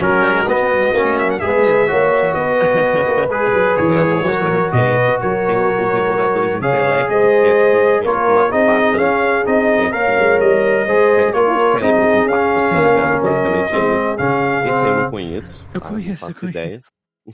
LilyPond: <<
  \new Staff \with { instrumentName = "trumpet" } { \time 4/4 \tempo 4 = 127 ais'4 dis''4. e''16 fis''16 e''4~ | e''4 dis''2 b'4 | cis''2 dis''4 cis''4~ | cis''2 f''4 dis''4~ |
dis''4 cis''4 dis''4 f''4 | dis''4 f''4 dis''2 | cis''4 dis''4 f''2 | dis''2 f''2 | }
  \new Staff \with { instrumentName = "horn" } { \time 4/4 fis'2. b'4 | cis''4 b'2.~ | b'4 ais'4 b'4 ais'4~ | ais'2 cis''4 c''4~ |
c''4 ais'4 gis'2~ | gis'4 cis''2 c''4 | ais'4 gis'2 ais'4~ | ais'4 gis'2. | }
  \new Staff \with { instrumentName = "trombone" } { \time 4/4 cis'4 b4 cis'4 gis'4 | fis'2. gis'4~ | gis'4 fis'2.~ | fis'2 gis'2~ |
gis'4 f'4 dis'4 cis'4 | dis'4 ais'2 gis'4 | f'4 dis'4 cis'2~ | cis'4 c'4 cis'4 c'4 | }
  \new Staff \with { instrumentName = "tuba" } { \time 4/4 fis4 b4 ais4 gis4 | ais4 b4. ais8 gis8 fis8 | e4 fis4 b,4 fis4~ | fis2 cis4 gis4~ |
gis4 ais4 c'4 cis'4 | c'4 ais8 gis8 g4 gis4 | ais4 c'4 cis'4 ais4 | fis4 gis4 cis2 | }
>>